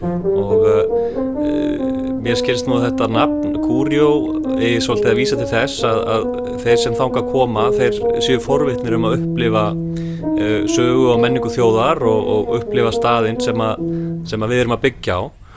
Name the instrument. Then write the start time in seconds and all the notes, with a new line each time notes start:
tuba
0.02 F3
0.23 G3
0.48 A3
0.89 A#3
1.15 C4
1.34 D4
1.78 C4
2.25 B3
2.66 C4
3.13 D4
3.54 D#4
4.44 C4
4.89 G#3
5.32 C#4
5.79 A#3
6.21 B3
6.66 A#3
7.09 B3
7.55 G#3
8.00 A#3
8.48 B3
8.85 E3
10.22 D#4
10.66 E4
11.13 A#3
11.57 F#3
12.00 B3
12.45 A#3
12.65 G#3
12.91 A#3
13.35 B3
13.77 E3